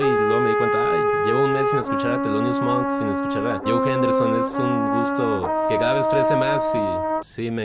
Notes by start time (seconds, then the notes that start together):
0.00 G#4
1.83 C#4
3.62 C4
4.51 C#4
5.45 D#4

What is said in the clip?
Y luego me di cuenta, ay, llevo un mes sin escuchar a Thelonious Monk, sin escuchar a Joe Henderson, es un gusto que cada vez crece más y sí, me